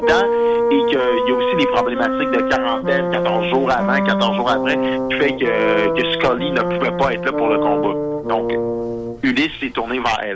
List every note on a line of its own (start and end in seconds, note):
0.00 0.94 A#3
0.96 1.90 B3
1.92 2.82 C4
2.82 3.75 F3
3.77 4.44 G3
4.44 5.37 C3
5.41 6.35 E3
6.37 7.30 F3
7.30 8.22 D3
8.22 9.15 A#2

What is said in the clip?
temps. et qu'il y a aussi les problématiques de quarantaine, 14 jours avant, 14 jours après, qui fait que, que Scully ne pouvait pas être là pour le combat. Donc, Ulysse s'est tourné vers